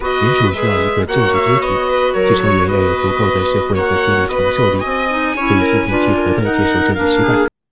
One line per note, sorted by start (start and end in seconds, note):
0.00 0.53 B3
0.00 0.53 F#4
0.00 1.07 B4
0.00 0.51 D#5
0.51 1.07 G#3
0.51 1.07 G#4
0.51 1.04 E5
1.07 1.60 A#3
1.07 5.08 F#4
1.07 1.88 C#5
1.07 1.33 F#5
1.33 1.60 E5
1.60 2.13 B3
1.60 2.13 D#5
1.88 2.14 B4
2.13 2.66 F#3
2.13 2.41 A#4
2.13 2.67 C#5
2.42 2.69 C#5
2.66 3.73 B3
2.66 3.75 B4
2.66 3.75 D#5
3.75 4.27 A#3
3.75 4.28 C#5
3.75 4.28 F#5
4.27 4.81 B3
4.27 4.80 B4
4.27 4.78 D#5
4.78 5.34 D#5
4.78 6.39 G#5
4.85 5.34 C4
5.09 5.36 D#4
5.34 5.88 C#4
5.34 5.89 E4
5.34 5.59 C#5
5.59 5.86 A#4
5.87 6.42 D4
5.87 6.42 F4
5.87 6.13 B4
6.16 7.22 A#4
6.42 6.96 D#4
6.42 6.95 D#4
6.42 6.94 F#5
6.94 7.48 A#3
6.94 7.48 D4
6.94 7.48 F5
7.22 7.48 G#4